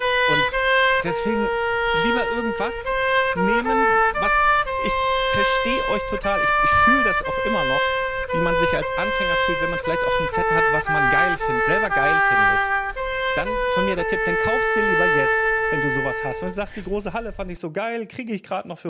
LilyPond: \new Staff \with { instrumentName = "oboe" } { \time 4/4 \tempo 4 = 116 b'4 c''4 ais'2~ | ais'4. c''4 ais'8 a'4 | d''4 c''2. | d''2 c''2 |
b'4 c''2 b'4 | a'4 g'4 a'4 g'4~ | g'4 c''4 b'4 a'4~ | a'1 | }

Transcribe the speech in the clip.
Und deswegen lieber irgendwas nehmen, was ich verstehe euch total. Ich, ich fühle das auch immer noch, wie man sich als Anfänger fühlt, wenn man vielleicht auch ein Set hat, was man geil findet, selber geil findet. Dann von mir der Tipp, dann kaufst dir lieber jetzt wenn du sowas hast. Wenn du sagst, die große Halle fand ich so geil, kriege ich gerade noch für